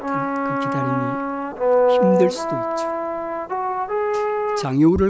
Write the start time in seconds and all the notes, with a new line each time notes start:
0.00 C#4
1.56 B3
2.34 E4
3.49 F#4
3.88 G#4